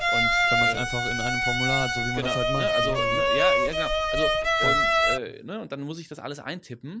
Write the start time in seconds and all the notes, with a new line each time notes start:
0.00 F5
0.74 F#5
2.25 D#5
2.94 C#5
3.72 D#5
4.44 E5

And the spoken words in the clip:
Und, Wenn man es äh, einfach in einem Formular hat, so wie man genau, das halt macht. Ne, also, ne, also. ja, ja, genau. Also, ähm, äh, ne, und dann muss ich das alles eintippen.